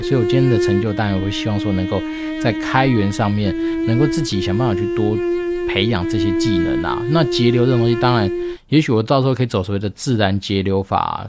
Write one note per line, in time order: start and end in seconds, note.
0.00 0.85 F4
0.85 3.42 D#4
3.43 4.29 E4
4.31 6.00 F4
6.00 6.85 E4
6.85 8.56 F4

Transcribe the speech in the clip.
所以我今天的成就，当然我会希望说，能够在开源上面，能够自己想办法去多培养这些技能啊。那节流这种东西，当然，也许我到时候可以走所谓的自然节流法。